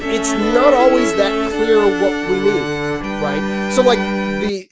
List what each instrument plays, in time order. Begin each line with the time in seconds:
0.00 cello A3, viola C#4, violin A4 E5
0.39 cello B3, viola D4
0.76 cello C#4, viola E4
1.13 cello A3, viola C#4
1.50 cello D4, viola D4, violin F#5
2.25 cello D3
3.01 cello G3, violin B4 G5